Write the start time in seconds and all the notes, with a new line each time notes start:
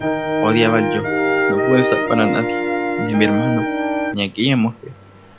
0.00 D#3 D#4 A#4 G5
0.52 F4
1.03 D#4 G4 F5
1.56 D#5
2.04 D4 F4 F5
3.10 D#4 G5
3.64 D4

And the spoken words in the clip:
Odiaba el yo. No pude salvar a nadie, ni a mi hermano, ni a aquella mujer,